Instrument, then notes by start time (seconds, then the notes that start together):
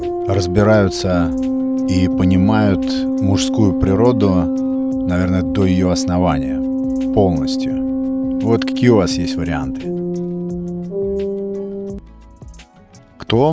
tuba
0.00 F4
1.10 C4
9.81 F3
10.90 G3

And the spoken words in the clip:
разбираются и понимают мужскую природу, наверное, до ее основания полностью. Вот какие у вас есть варианты? Кто